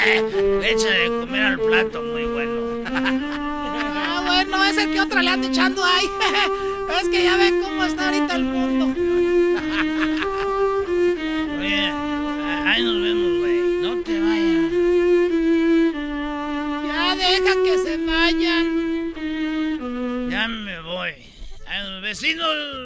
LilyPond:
\new Staff \with { instrumentName = "viola" } { \time 4/4 \tempo 4 = 94 a8 g8 a8 ais8 c'8 a8 ais4~ | ais8 c'8 d'2 dis'4 | c'4 g'2 f'4 | dis'8 d'8 c'4 f'4 dis'4 |
g'4 f'8 dis'8 d'2 | f'2 e'4 f'4 | e'4 d'2 fis'4 | e'2 dis'4 b4 | }